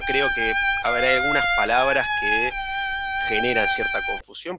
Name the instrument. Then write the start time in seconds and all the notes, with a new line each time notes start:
violin
0.00 G5
0.83 F5
1.69 G#5
2.50 G5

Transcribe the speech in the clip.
Creo que, a ver, hay algunas palabras que generan cierta confusión.